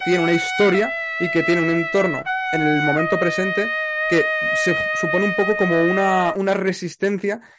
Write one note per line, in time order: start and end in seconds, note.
0.00 0.73 F#5
0.73 2.23 E5
2.25 2.98 F#5
2.98 6.35 D#5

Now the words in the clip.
tiene una historia y que tiene un entorno en el momento presente que se supone un poco como una, una resistencia